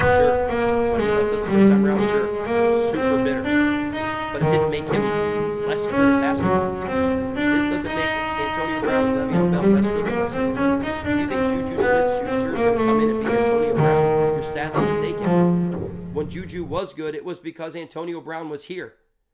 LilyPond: \new Staff \with { instrumentName = "double bass" } { \time 4/4 \tempo 4 = 122 b4 ais4 gis4 g4 | gis4 ais4 c'4 d'4 | dis'4 dis4 gis2 | cis'4 fis4 c'4 d'4 |
dis'2 c'4 f8 g8 | gis8 ais8 c'8 cis'8 dis'8 d'8 c'4 | b4 c'8 ais8 a4 ais4 | dis2 gis4 f4 | }